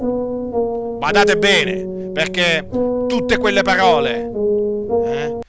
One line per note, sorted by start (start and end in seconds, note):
0.00 0.52 B3
0.52 1.06 A#3
1.08 1.62 G#3
1.62 2.71 F#3
2.72 3.80 B3
3.80 4.33 A#3
4.33 4.87 G#3
4.89 5.42 A#3